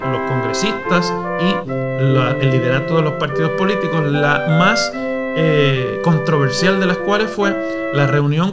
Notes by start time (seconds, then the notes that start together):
0.00 C4 E4 G4 C5
0.82 F3 F4 A4
1.23 B4 D5
1.64 C3 G4 C5 E5
2.07 D3
2.49 E3
2.87 F3
3.27 G3 B4 D5
4.11 B3 D5 G5
4.49 F5
4.92 C4 C5 E5
5.75 G3 B4 D5
6.57 G4
6.98 F4
7.38 E4 C#5 E5